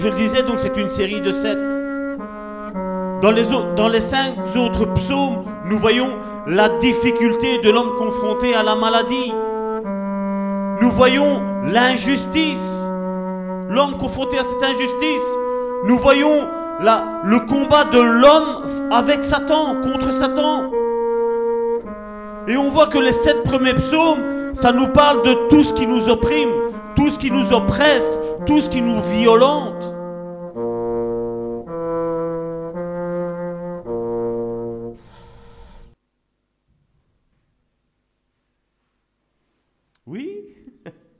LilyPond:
\new Staff \with { instrumentName = "bassoon" } { \time 4/4 \tempo 4 = 55 c'4 cis'4 gis8 fis8 f4 | fis4 gis4 ais4 b4~ | b8 a8 g2 fis4~ | fis4 b2 e'4 |
dis'4 cis'4 c'4 ais4 | gis4 ais8 c'8 cis'8 c'8 ais8 a8 | ais8 gis8 g8 dis8 f2 | ais,4 e4 f4 ais,4 | }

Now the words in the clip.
je le disais, donc c'est une série de sept. Dans les, dans les cinq autres psaumes, nous voyons la difficulté de l'homme confronté à la maladie. Nous voyons l'injustice, l'homme confronté à cette injustice. Nous voyons le combat de l'homme avec Satan, contre Satan. Et on voit que les sept premiers psaumes, ça nous parle de tout ce qui nous opprime, tout ce qui nous oppresse, tout ce qui nous violente. Oui,